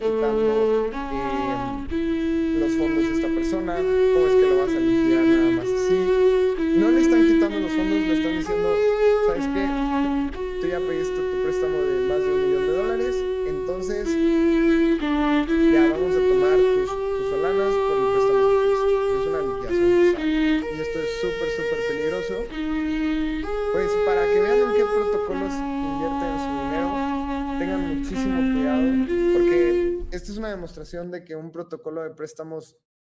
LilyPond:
\new Staff \with { instrumentName = "viola" } { \time 4/4 \tempo 4 = 64 a4 cis'4 e'2 | fis'4 e'4 fis'4 e'4 | dis'4 gis'4 cis'4 fis'4~ | fis'2. e'4 |
d'8 e'8 fis'4 g'2~ | g'4 f'8 dis'8 ais'2 | dis'4 gis'2 cis'4~ | cis'2 c'4 f'4 | }